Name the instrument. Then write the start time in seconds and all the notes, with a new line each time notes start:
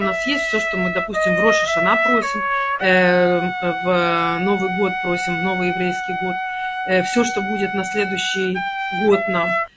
trumpet
0.00 E5
1.13 D#5
1.66 E5
2.21 C#5
2.79 F#5
8.54 G5
9.11 E5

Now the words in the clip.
нас есть, все, что мы, допустим, в Роша Шана просим, э, в Новый год просим, в Новый еврейский год, э, все, что будет на следующий год нам–